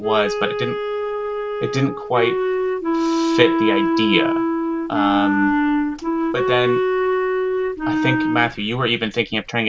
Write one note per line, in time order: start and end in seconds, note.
0.00 2.12 G#4
2.12 2.81 F#4
2.81 4.89 E4
4.89 5.95 D4
6.01 6.33 E4
6.33 7.75 F#4
7.75 8.46 D#4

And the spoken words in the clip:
was, but it didn't. It didn't quite fit the idea. Um, but then I think Matthew, you were even thinking of turning